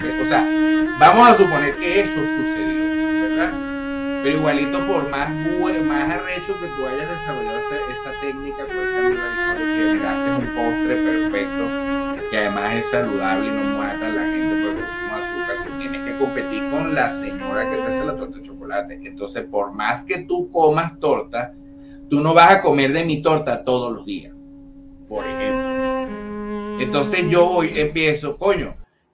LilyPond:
\new Staff \with { instrumentName = "cello" } { \time 4/4 \tempo 4 = 69 dis'4 f'4 dis'2 | cis'2 dis'4 gis'4~ | gis'2 fis'8 f'8 dis'8 cis'8 | dis'4 cis'4 gis'4 cis'4 |
dis'4 f'4 cis'2 | c'4 cis'2.~ | cis'1~ | cis'4 c'4 gis2 | }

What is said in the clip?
O sea, vamos a suponer que eso sucedió, ¿verdad? Pero igualito, por más, más arrecho que tú hayas desarrollado esa, esa técnica con ese almíbar y todo, generaste un postre perfecto que además es saludable y no mata a la gente por el consumo de azúcar, tú tienes que competir con la señora que te hace la torta de chocolate. Entonces, por más que tú comas torta, tú no vas a comer de mi torta todos los días, por ejemplo. Entonces yo voy, empiezo, coño,